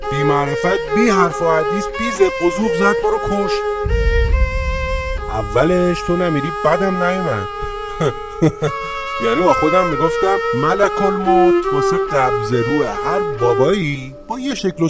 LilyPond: \new Staff \with { instrumentName = "viola" } { \time 4/4 \tempo 4 = 139 gis'4 ais'4 gis'8 g'8 gis'4~ | gis'8 cis''8 c''4 ais'4 gis'4~ | gis'4 ais'4 c''2 | gis'1~ |
gis'1 | cis''2 c''4 ais'4~ | ais'4 gis'4 f'4 g'4 | gis'4 ais'4 gis'4 g'4 | }